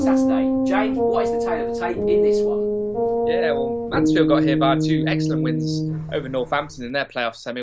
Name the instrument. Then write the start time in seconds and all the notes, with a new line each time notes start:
tuba
0.00 C4
0.96 A#3
1.96 G#3
2.94 A#3
3.93 D#3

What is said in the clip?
Saturday. James, what is the tale of the tape in this one? Yeah, well, Mansfield got here by two excellent wins over Northampton in their playoff semi,